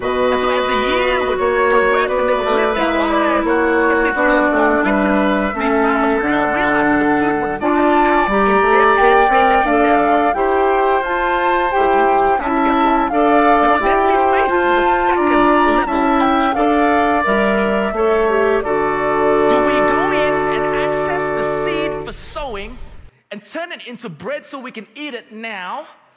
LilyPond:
<<
  \new Staff \with { instrumentName = "flute" } { \time 4/4 \tempo 4 = 87 dis''2 cis''4 d''4 | e''8 d''8 cis''4 d''4 e''4~ | e''4 fis''2 a''4 | ais''4 g''4 f''4 g''4 |
a''4 g''4 a''4 f''4 | g''4 a''4 ais''4 a''8 g''8 | f''4 e''2 d''4~ | d''1 | }
  \new Staff \with { instrumentName = "oboe" } { \time 4/4 b'2 cis''4 b'4~ | b'4 fis'2 b'4 | a'2. d''4~ | d''2. c''4~ |
c''2 e''4 d''4~ | d''8 c''4. d''4 e''4 | d''2 cis''4 a'4~ | a'1 | }
  \new Staff \with { instrumentName = "clarinet" } { \time 4/4 fis'1 | e'2 d'2 | cis'4 d'2 f'4 | g'4. ais'8 a'4 g'4 |
f'4 g'4 e'4 a'4 | g'4 f'2 e'4 | a'4 ais'4 a'8 g'8 fis'4~ | fis'1 | }
  \new Staff \with { instrumentName = "bassoon" } { \time 4/4 b,4 b4 ais4 b8 a8 | gis4 ais4 b8 a8 g4 | a4 d2 d'4 | g8 a8 ais8 c'8 d'4 e'4 |
f'4 e'4 cis'4 d'4 | e'4 f'4 d'4 cis'4 | d'4 g4 a4 d4~ | d1 | }
>>